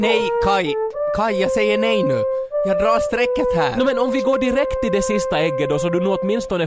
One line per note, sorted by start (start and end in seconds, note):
0.00 0.63 A#4
0.64 0.92 A4
0.92 1.24 D5
1.27 2.51 C5
2.51 3.11 D5
3.11 3.73 B4
3.73 6.54 C5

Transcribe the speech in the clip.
Nej Kai, Kai jag säger nej nu. Jag drar strecket här. Nå men om vi går direkt till det sista ägget då så du nu åtminstone